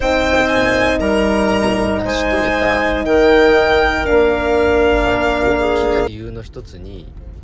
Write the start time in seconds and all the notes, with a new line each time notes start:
0.00 C4 D#4 C5 G5
0.47 G#5
0.99 G3 A#4 A#5
2.04 G#3 C5 G#5
3.05 D#3 A#4 G5
4.05 A#3 D4 F5
5.59 G#4